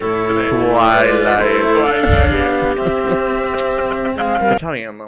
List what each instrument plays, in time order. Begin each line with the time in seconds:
0.00 cello A2 E4, clarinet A4, flute C#5
0.47 cello A3
0.70 flute D5
0.91 cello G#3 F4, clarinet B4
1.37 cello A3 E4, clarinet A4, flute C5
1.83 cello D4, flute F5
2.30 cello B3, clarinet G4
2.76 cello C4, flute E5
4.15 cello G#3, clarinet G#4, flute F5
4.39 cello G3, clarinet A#4